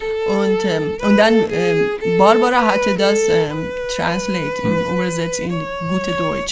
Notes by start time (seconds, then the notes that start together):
0.00 A4
0.98 B4
1.23 A4
1.48 G#4
2.00 A4
2.52 B4
2.97 A4
3.49 B4
5.49 C#5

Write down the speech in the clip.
Und, ähm, und dann ähm, Barbara hatte das ähm, translate, in, hm. übersetzt in gute Deutsch.